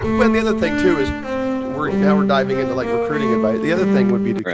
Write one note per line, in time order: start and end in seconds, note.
0.03 0.62 A3
0.62 1.23 D4
1.23 1.85 C4
1.89 2.49 G3
2.49 2.81 C4
2.81 3.12 A#3
3.12 3.75 A3
3.77 4.39 G3